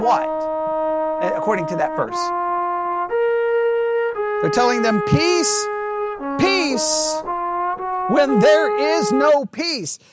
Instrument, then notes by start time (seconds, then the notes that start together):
trombone
0.00 D#4
2.07 F4
3.09 A#4
4.14 G#4
6.18 C#4
6.72 D#4
7.25 F4
7.78 F#4
8.28 G#4